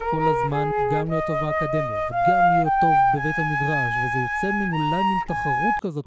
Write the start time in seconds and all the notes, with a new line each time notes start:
0.00 A#4
0.51 G#4
1.08 D#5
2.11 F5
2.64 G5
3.16 G#5
4.71 A#5
5.28 G#5